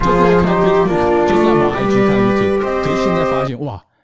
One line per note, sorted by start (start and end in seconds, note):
0.00 0.86 F3
0.00 0.43 F4
0.00 0.46 G#4
0.00 0.85 C5
0.44 0.87 D#4
0.44 0.89 G4
0.85 1.29 A#3
0.85 1.74 D4
0.85 1.73 F4
0.85 2.59 D5
1.31 1.74 A3
1.73 2.62 G3
1.73 3.47 G4
1.73 2.60 B4
2.60 3.47 C4
2.60 3.47 C5
2.60 3.47 D#5